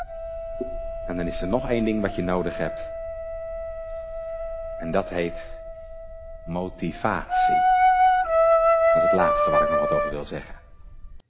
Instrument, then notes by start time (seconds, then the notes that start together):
flute
0.00 E5
7.28 F#5
8.24 E5
9.17 D5